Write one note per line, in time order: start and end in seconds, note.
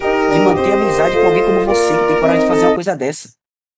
0.00 0.28 D#4
0.00 1.11 G4
0.00 0.55 A#4
0.00 1.66 D#5
0.28 0.56 D4
0.55 0.82 C4
0.55 1.66 C5
0.82 1.10 A#3
1.11 1.67 A3
1.11 2.22 F4
1.66 2.22 A#3
1.66 2.49 A#4
1.66 2.21 D5
2.22 2.76 C4
2.22 2.76 D#4
2.22 2.76 D#5
2.49 2.76 A4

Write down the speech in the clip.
de manter amizade com alguém como você, que tem coragem de fazer uma coisa dessa.